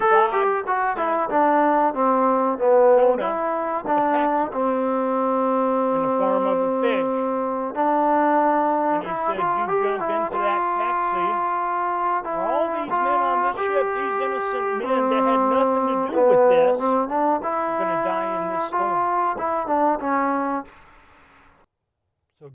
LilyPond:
\new Staff \with { instrumentName = "trombone" } { \time 4/4 \tempo 4 = 93 a'8 g'8 fis'8 e'8 d'4 c'4 | b4 e'4 d'4 c'4~ | c'1 | d'2 e'8 f'8 g'8 e'8 |
f'2. e'4 | f'4 g'2 c'4~ | c'4 b4 c'8 d'8 e'4~ | e'4 f'4 e'8 d'8 cis'4 | }